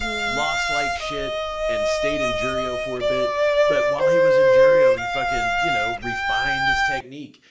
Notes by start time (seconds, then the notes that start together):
0.00 F5
0.99 D#5
3.00 D5
3.99 C5
4.97 F5
6.01 G5